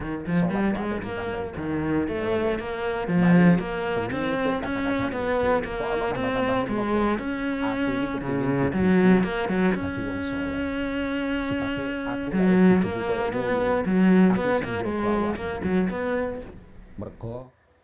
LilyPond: \new Staff \with { instrumentName = "cello" } { \time 4/4 \tempo 4 = 117 dis8 f8 g8 gis8 ais4 dis4 | a4 ais4 f4 ais4 | c'4 cis'4 b4 ais4 | c'4 gis4 cis'2 |
cis4 fis4 ais8 fis8 cis'4~ | cis'1 | fis4 ais4 b4 fis4 | b8 ais8 gis4 ais8 fis8 b4 | }